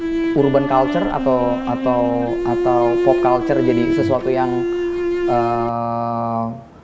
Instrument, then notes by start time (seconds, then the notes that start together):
viola
0.00 E4
0.39 D4
1.14 C4
2.27 F4
3.40 E4
4.21 F4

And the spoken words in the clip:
urban culture atau atau atau pop culture jadi sesuatu yang eh,